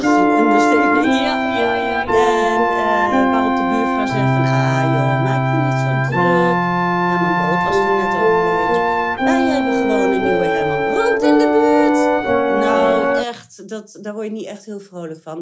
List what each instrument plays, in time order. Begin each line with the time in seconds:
0.00 tuba D4, trombone F4, horn A4, trumpet F5
1.03 tuba C4, trombone E4, horn C5, trumpet G5
1.55 tuba A#3
2.06 tuba A3, trombone F4, trumpet A5
2.56 tuba A#3
3.11 tuba C4, trumpet G5
4.08 tuba C3, trombone E4
6.11 tuba F3, trombone F4, trumpet A5
7.68 tuba G3
8.18 tuba A3
8.67 tuba A#3
9.17 tuba C4, trombone E4, trumpet G5
9.66 horn A#4
10.18 tuba C#4, horn A4
11.19 tuba D4, trombone D4, trumpet F#5
11.75 horn B4
12.23 tuba A#3, trombone C#4, horn C#5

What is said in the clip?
is een understatement. ja, ja, ja, ja. En eh, waarop de buurvrouw zegt van... Ah joh, maak je niet zo druk. Herman Brood was toen net overleden. Wij hebben gewoon een nieuwe Herman Brood in de buurt. Nou, Ja. echt, dat, daar word je niet echt heel vrolijk van.